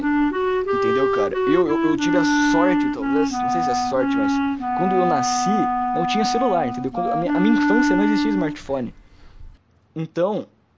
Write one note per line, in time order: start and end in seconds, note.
0.00 0.31 D4
0.31 0.64 F#4
0.64 1.30 G4
1.31 1.64 F#4
1.65 1.97 E4
1.97 2.96 D4
2.97 3.29 C#4
3.29 3.95 B3
3.95 4.58 C#4
4.58 6.89 B3
6.92 7.24 A#3
7.24 8.56 D4